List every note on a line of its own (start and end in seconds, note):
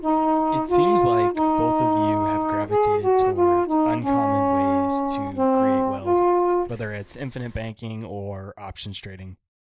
0.00 0.67 D#4
0.67 1.32 F4
1.32 2.65 D#4
2.68 3.00 G#4
3.00 3.33 F#4
3.33 3.66 F4
3.66 3.99 D#4
3.99 5.32 C#4
5.32 5.99 C4
6.01 6.68 F4